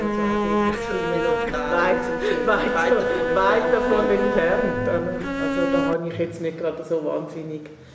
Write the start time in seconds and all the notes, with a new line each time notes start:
0.00 G#3
0.73 A#3
1.50 B3
5.23 C#4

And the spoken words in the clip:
Also auch dort sind wir noch weit, weit, weit, weit davon entfernt. Also da habe ich jetzt nicht gerade so wahnsinnig,